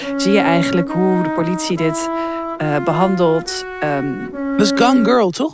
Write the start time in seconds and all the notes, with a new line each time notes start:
0.00 C#4
0.87 D#4
1.76 E4
2.58 F4
3.45 F#4
4.31 C#4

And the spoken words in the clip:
zie je eigenlijk hoe de politie dit eh, behandelt. Ehm, Dat is Gone Girl, toch?